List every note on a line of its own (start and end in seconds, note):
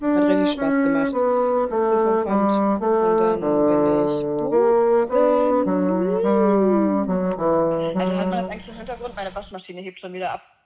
0.00 0.56 D4
0.56 1.11 C#4
1.11 1.68 B3
1.70 2.26 A3
2.27 2.80 G3
2.80 3.36 A3
3.40 4.50 D3
4.50 5.07 A#3
5.08 5.64 B3
5.64 6.21 F#3
6.22 7.07 G3
7.07 7.35 F#3
7.37 7.93 E3
7.93 8.50 F#3